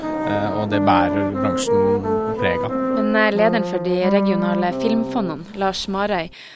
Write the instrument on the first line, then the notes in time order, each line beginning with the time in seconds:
bassoon
0.00 D#4
0.69 D4
1.32 C4
1.65 A#3
2.02 A3
2.35 B3
2.67 C4
3.33 F3
4.00 G3
4.67 C3